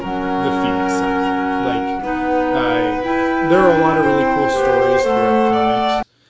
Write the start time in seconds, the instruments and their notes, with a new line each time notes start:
0.00 double bass F#3, clarinet C#4, violin A#4, flute F#5
2.01 double bass B3, clarinet D#4, violin B4
3.01 double bass E4, clarinet E4, flute G5
3.53 double bass D4
4.02 double bass C4, violin C5
4.52 double bass B3, clarinet G4
5.02 double bass A3, clarinet A4, flute F#5
5.52 violin D5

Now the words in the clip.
the Phoenix saga. Like, uh, there are a lot of really cool stories throughout comics.